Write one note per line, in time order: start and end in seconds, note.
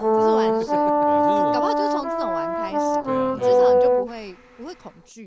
0.00 0.66 A3
0.66 2.02 D4
2.02 2.71 E4
2.71 3.03 D4
3.03 3.37 C4
3.37 4.06 B3